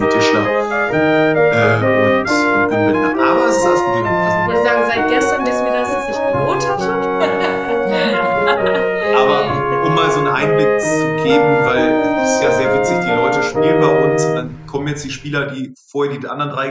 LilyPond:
<<
  \new Staff \with { instrumentName = "trumpet" } { \time 4/4 \tempo 4 = 133 dis''4. f''8 g''4 f''4 | dis''4 f''4 g''8 gis''8 ais''4~ | ais''4 a''4 ais''8 gis''8 fis''4 | gis''2. fis''4~ |
fis''2 f''4 dis''4~ | dis''4 cis''2 dis''4~ | dis''4 f''4 g''2 | f''2 dis''2 | }
  \new Staff \with { instrumentName = "horn" } { \time 4/4 ais'4 c''8 d''8 dis''4 d''4 | c''4 ais'2 c''4~ | c''8 cis''8 dis''4 d''4 ais'4 | dis''4 cis''4. b'8 ais'4~ |
ais'4 cis''2~ cis''8 c''16 ais'16 | c''4 gis'2 c''4 | ais'2. c''4~ | c''4 ais'8 gis'8 g'2 | }
  \new Staff \with { instrumentName = "trombone" } { \time 4/4 g'4 gis'4 ais'4. gis'8 | g'4 f'4 dis'8 f'8 g'4 | f'2. fis'4~ | fis'4. dis'8 f'4 cis'4~ |
cis'4. dis'8 f'4 ais'4 | gis'8 fis'8 f'2 gis'4 | dis'4 d'4 dis'2~ | dis'4 d'4 ais2 | }
  \new Staff \with { instrumentName = "tuba" } { \time 4/4 dis'4 gis4 dis4 ais4 | c'4 d'4 dis'4 e'4 | f'4 f4 ais4 dis'8 cis'8 | b4 cis'4 cis4 fis4~ |
fis4 ais4. gis8 fis4 | gis4 cis2 gis4 | dis4 ais4 dis'8 d'8 c'8 ais8 | gis8 f8 ais4 dis2 | }
>>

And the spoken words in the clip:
wie Tischler äh, und, und Bühnenbildner. Aber es ist alles gut gegangen. Also, ich würde sagen, seit gestern wissen wir, dass es sich gelohnt hatte. Ja. Aber um mal so einen Einblick zu geben, weil es ist ja sehr witzig, die Leute spielen bei uns und dann kommen jetzt die Spieler, die vorher die anderen drei